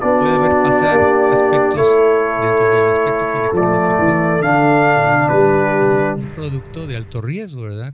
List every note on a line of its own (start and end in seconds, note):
0.00 0.89 B3
0.00 1.76 D4
0.00 0.90 F#4
0.00 1.76 D5
0.89 1.74 A#3
0.89 1.78 G4
1.74 3.50 A3
1.74 3.53 E4
1.74 5.32 A4
1.74 3.53 C#5
3.52 3.96 F3
3.52 4.42 D5
3.58 4.43 A3
3.98 4.40 E3
4.40 5.28 D3
4.40 6.19 D4
4.40 5.28 F5
5.28 6.19 G3
5.28 6.21 G4
5.28 6.17 B4